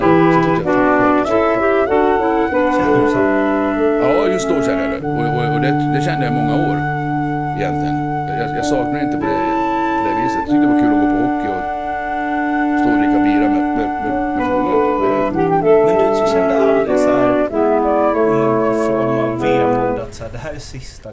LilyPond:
<<
  \new Staff \with { instrumentName = "flute" } { \time 4/4 \tempo 4 = 96 b'4 d''4 e''4 fis''4~ | fis''4 e''2. | fis''1~ | fis''2~ fis''8. a''4~ a''16~ |
a''8. fis''2.~ fis''16~ | fis''1 | e''8 fis''16 g''16 e''2 d''4 | e''8 d''8 cis''2 b'4 | }
  \new Staff \with { instrumentName = "saxophone" } { \time 4/4 g'4 fis'4 e'4 a'4 | b'2 a'2~ | a'1~ | a'1~ |
a'1~ | a'2. b'4~ | b'8 g'8 a'4. g'8 fis'4 | e'1 | }
  \new Staff \with { instrumentName = "clarinet" } { \time 4/4 e'4 d'4 a'8 g'8 fis'8 e'8 | d'2. cis'4 | d'1~ | d'2~ d'8. e'4~ e'16~ |
e'8. d'2.~ d'16~ | d'1~ | d'2 cis'4 d'4 | b4 a2 b4 | }
  \new Staff \with { instrumentName = "tuba" } { \time 4/4 e4 b4 cis'4 d'8 cis'8 | b8 a8 g4 a2 | d1~ | d4.~ d16 d'4 cis'4~ cis'16~ |
cis'8. d'2.~ d'16~ | d'2~ d'8 cis'8 b8 a8 | g8 e8 a8 g8 a4 b4 | gis4 a2 gis4 | }
>>